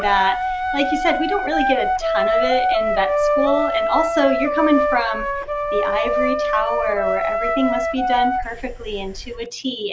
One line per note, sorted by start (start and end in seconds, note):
0.00 1.49 F#5
1.50 1.73 G5
1.73 1.98 F#5
2.00 2.48 E5
2.48 2.73 F#5
2.73 2.96 E5
2.96 3.46 D5
3.46 4.45 E5
4.45 4.94 D5
4.94 5.44 C#5
5.47 6.95 D5
6.95 7.94 E5
7.95 8.44 F#5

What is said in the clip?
that like you said, we don't really get a ton of it in vet school. And also, you're coming from the ivory tower where everything must be done perfectly and to a T.